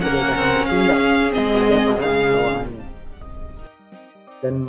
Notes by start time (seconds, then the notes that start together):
0.00 A#3 C#4 A#4 F#5
0.35 C4
0.65 C#4 G#4 F5
1.29 C4 D#5
1.36 G#3
1.96 C#3 G#3 F5